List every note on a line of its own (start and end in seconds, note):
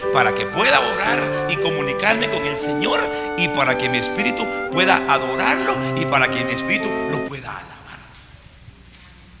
0.00 0.54 G3
0.00 0.52 G4
0.00 0.52 B4
0.00 2.07 D5
0.52 1.03 F#3
0.52 1.04 A4
0.52 0.77 A4
0.77 1.03 B4
1.03 1.55 D3
1.03 1.31 G4
1.03 1.56 C5
1.33 1.54 F#4
1.54 2.07 G3
1.54 2.06 G4
1.54 2.06 B4
2.06 2.58 C#4
2.06 2.59 E4
2.06 3.62 A4
2.06 2.59 E5
2.58 3.62 D4
2.58 4.67 D4
2.58 3.65 F#5
3.62 4.69 B3
3.62 6.75 G4
3.62 4.17 G5
4.17 4.70 F5
4.69 5.73 C4
4.69 6.77 C4
4.69 6.24 E5
5.74 6.26 C3
6.24 7.28 C4
6.24 7.28 D#5
6.77 7.28 A3
6.77 7.28 F#4